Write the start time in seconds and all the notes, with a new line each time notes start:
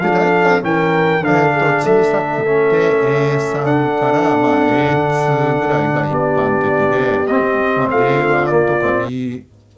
0.00 F3 D4 A4 F5
0.61 E3 C#4 A#4 G5
1.20 D3 D4 F5
1.26 A4
1.53 G#4
1.83 A3 A4 E5
2.45 C#4
3.62 D4 F#5
4.87 D3
6.10 B3 G4 D5
7.27 C4 D#5
7.90 A3 F4 F5
8.46 A#3 D5
8.80 C4